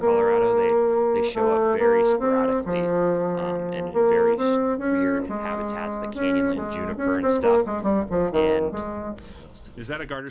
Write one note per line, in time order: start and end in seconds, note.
0.00 1.30 A#3
1.34 1.78 A3
1.78 2.19 A#3
2.19 2.62 C4
2.65 3.93 F3
3.93 4.36 A#3
4.36 4.78 C4
4.78 5.21 C#4
5.28 6.13 G#3
6.13 6.55 C#4
6.55 6.96 G#3
6.96 7.18 C#4
7.22 7.42 C4
7.42 7.63 A#3
7.66 7.82 G#3
7.82 8.04 G3
8.10 8.31 F3
8.31 8.71 D#3
8.71 9.15 G#3